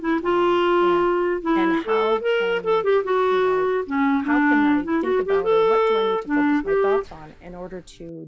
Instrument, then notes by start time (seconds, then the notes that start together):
clarinet
0.00 E4
0.22 F4
1.41 E4
1.84 A4
2.21 A#4
2.63 A4
2.83 G4
3.04 F#4
3.86 C#4
4.23 D4
4.84 E4
5.02 F#4
5.25 G4
5.43 A4
6.25 D4
6.63 G4